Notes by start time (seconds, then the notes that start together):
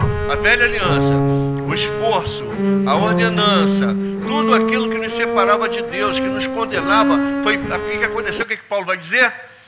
0.00 G#3
0.84 C#3
1.69 G#3
2.54 G3
2.98 F3
3.39 G3
4.24 A3
5.09 A#3
5.90 C4
6.77 C#4
7.62 G#3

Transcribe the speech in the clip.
A velha aliança, o esforço, a ordenança, tudo aquilo que nos separava de Deus, que nos condenava, foi aqui que aconteceu, o que, é que Paulo vai dizer?